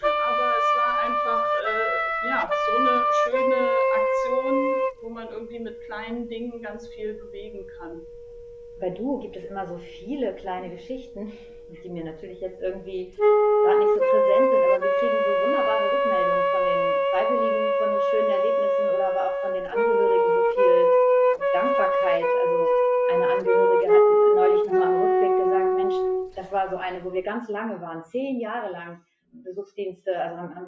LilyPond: \new Staff \with { instrumentName = "saxophone" } { \time 4/4 \tempo 4 = 73 d''2 e''4 d''4 | c''2 ais'2~ | ais'1~ | ais'1 |
gis'4 c''4 cis''2~ | cis''1 | ais'4 b'4 cis''4 b'4~ | b'8 ais'8 gis'4 fis'2 | }